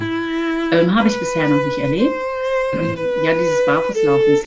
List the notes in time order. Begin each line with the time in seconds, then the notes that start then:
0.00 E4
0.97 B4
1.98 C5
2.96 B4
3.94 A4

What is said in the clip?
mhm. ähm, habe ich bisher noch nicht erlebt. Ähm, ja, dieses Barfußlaufen ist